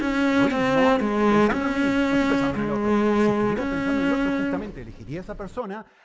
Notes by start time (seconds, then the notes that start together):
0.00 C#4
0.50 C4
0.99 G#3
1.52 C#4
2.55 G#3
3.57 C#4